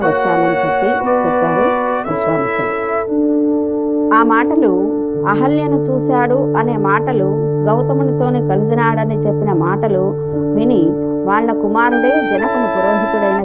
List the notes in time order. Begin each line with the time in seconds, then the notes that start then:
0.00 A#3 F#4 C#5 F#5
0.99 B3 B4 D5
2.03 C#4 E4 A4 E5
3.06 D4 F#5
5.14 D3
10.32 D4
11.90 G5
12.38 C#4 E4 A5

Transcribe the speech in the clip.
వచ్చానని చెప్పి చెప్పారు విశ్వామిత్రుడు. ఆ మాటలు అహల్యను చూశాడు అనే మాటలు గౌతమునితోనే కలిసినాడని చెప్పిన మాటలు విని వాళ్ళ కుమారుడే జనకుని పురోహితుడైన